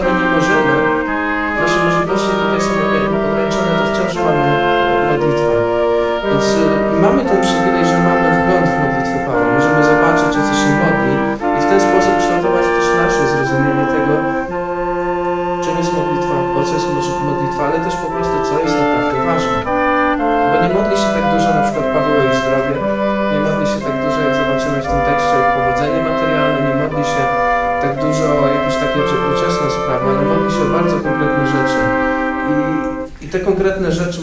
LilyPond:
<<
  \new Staff \with { instrumentName = "flute" } { \time 4/4 \tempo 4 = 58 c''4. d''8 dis''4 e''4 | f''4 d''4 dis''4 f''4~ | f''4 d''4 ais'4 f''4 | g''2 a''2~ |
a''2. g''8 f''8 | e''8 f''8 e''4 d''4 e''4 | f''4 e''4 f''4 e''4 | d''2 c''2 | }
  \new Staff \with { instrumentName = "oboe" } { \time 4/4 g'4 gis'4 ais'8 cis''8 ais'4 | c''4 ais'2 a'4~ | a'4 f'4 g'4 a'4 | d''4 c''2.~ |
c''2 f''8 e''8 d''8 c''8 | b'4 c''4 b'4 c''4 | d''4 c''4 d''4 c''4~ | c''4 b'4 g'2 | }
  \new Staff \with { instrumentName = "clarinet" } { \time 4/4 dis'4. f'8 g'2 | f'2 g'4 c'4~ | c'4 d'4. e'8 f'4~ | f'4 e'4 f'2~ |
f'4. g'8 a'4 d'4 | g'1~ | g'1 | a'4 g'8 f'8 dis'2 | }
  \new Staff \with { instrumentName = "bassoon" } { \time 4/4 c'8 ais8 gis4 g2 | a4 ais4 g4 f4~ | f4 ais4 g4 d'4 | ais4 c'4 f2~ |
f4 f'8 e'8 d'8 c'8 b8 a8 | g4 c'4 g4 c'4 | b4 c'4 b4 c'4 | f4 g4 c'2 | }
>>